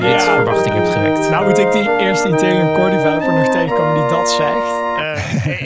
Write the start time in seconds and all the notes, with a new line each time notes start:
0.00 A#3 D4 A#4 F5
0.24 G#3
0.49 G3 D#4 G5
0.71 F3 G#4
0.93 D#3 A#4
1.15 G4
1.39 G#3 C5 F5
1.84 A#3 D4 A#4
2.27 D#3 D#4 G5
2.77 D#4
2.99 D4
3.20 C4 C5 A5
3.66 A#3 F4 D5 A#5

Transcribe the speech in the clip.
Ja, winstverwachting hebt gewekt. Nou moet ik die eerste Ethereum core developer nog tegenkomen die dat zegt. Eh,